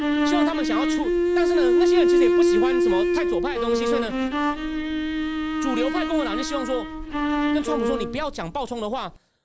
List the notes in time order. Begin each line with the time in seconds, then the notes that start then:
0.00 D4
0.52 D#4
1.03 F4
3.54 A#3
4.10 C4
4.31 D4
4.56 D#4
7.12 D4
7.65 A#3